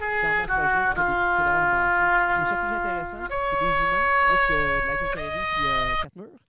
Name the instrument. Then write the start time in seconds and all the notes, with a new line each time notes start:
oboe
0.00 G#4
0.48 F#4
0.95 F4
3.29 C#5
5.16 D#5